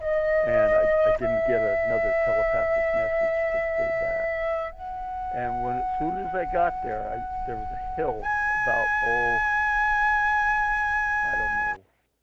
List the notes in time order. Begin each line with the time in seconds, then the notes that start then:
0.00 D#5
1.20 E5
4.71 F#5
8.21 G#5